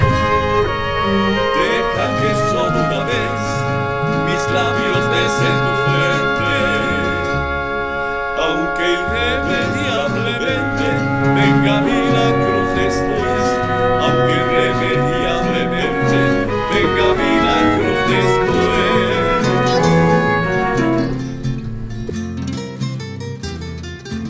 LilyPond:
<<
  \new Staff \with { instrumentName = "oboe" } { \time 4/4 \tempo 4 = 91 dis''1 | f''1~ | f''1~ | f''1~ |
f''2 cis''2 | dis''1 | cis''4 dis''4 e''4 fis''8 e''8 | dis''4 e''8 dis''8 cis''2 | }
  \new Staff \with { instrumentName = "flute" } { \time 4/4 c''4 cis''4 c''8 cis''8 dis''4~ | dis''8 cis''2.~ cis''8~ | cis''1~ | cis''1 |
gis'2 fis'2~ | fis'1~ | fis'4 b'8 ais'8 gis'4 cis''8 ais'8 | b'4. fis'8 gis'4 fis'8 e'8 | }
  \new Staff \with { instrumentName = "cello" } { \time 4/4 gis'4 ais'2 gis'4~ | gis'1~ | gis'1~ | gis'1 |
cis'1 | b1 | cis'4 gis'8 fis'8 e'8 dis'8 fis'4~ | fis'4 b2 ais4 | }
  \new Staff \with { instrumentName = "double bass" } { \time 4/4 gis4. g8 gis8 ais8 c'8 gis8 | cis'1~ | cis'1~ | cis'1~ |
cis'4 cis4 ais2 | b1 | ais4 gis4 cis'8 b8 ais8 fis8 | b8 a8 gis8 fis8 e4 fis4 | }
>>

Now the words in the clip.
Deja que solo una vez mis labios besen tu frente, aunque irremediablemente venga a mí la cruz después, aunque irremediablemente venga mí la cruz después.